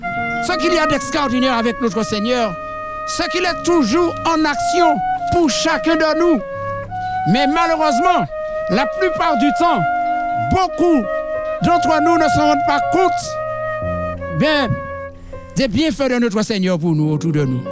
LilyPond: \new Staff \with { instrumentName = "flute" } { \time 4/4 \tempo 4 = 127 f''4 dis''4 cis''2 | dis''1~ | dis''4. f''4 fis''8 f''8 dis''8~ | dis''4. cis''4 fis''4.~ |
fis''8 f''4 dis''2 f''8~ | f''2~ f''8 dis''4.~ | dis''8 f''2.~ f''8 | dis''2 cis''2 | }